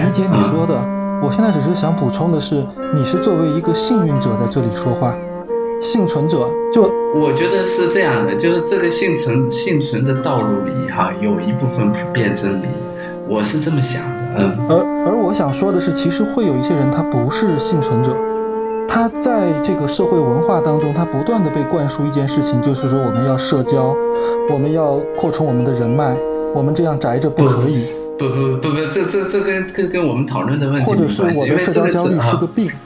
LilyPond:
\new Staff \with { instrumentName = "bassoon" } { \time 4/4 \tempo 4 = 66 g2. c'4 | a8 g8 f4 ais2~ | ais2. c'4 | f2. f'4 |
d'4 cis'4 d'4 a4~ | a4 d'4 ais4 dis'4~ | dis'8 d'8 c'4 ais4 dis4~ | dis1 | }